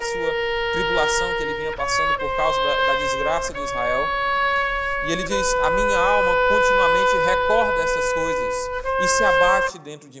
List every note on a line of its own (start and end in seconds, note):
0.00 1.76 A#4
1.78 2.18 C#5
2.18 3.50 C5
3.54 5.30 C#5
5.30 8.83 B4
8.84 9.70 C5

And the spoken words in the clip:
sua tribulação que ele vinha passando por causa da, da desgraça de Israel. E ele diz: A minha alma continuamente recorda essas coisas e se abate dentro de